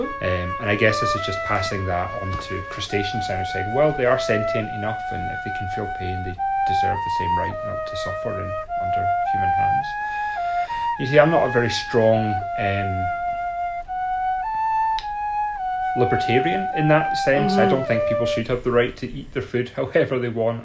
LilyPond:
\new Staff \with { instrumentName = "flute" } { \time 4/4 \tempo 4 = 104 cis''4. d''8 e''4 cis''4~ | cis''4 fis''2 e''4 | fis''2. g''4 | ais''4 dis''2 f''4 |
g''4 gis''4 f''8 ais''8 gis''4~ | gis''4 fis''8 f''2~ f''8 | fis''4 a''4 gis''4 fis''4~ | fis''4 g''4 fis''8. e''16 d''4 | }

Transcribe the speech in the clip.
Um, and I guess this is just passing that on to crustaceans and saying, well, they are sentient enough, and if they can feel pain, they deserve the same right not to suffer in under human hands. You see, I'm not a very strong um, libertarian in that sense. I don't think people should have the right to eat their food however they want.